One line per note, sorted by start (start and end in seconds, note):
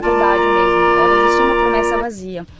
0.00 2.04 A#3
0.00 2.02 F4
0.00 2.04 D5
0.00 0.34 A5
0.36 2.04 A#5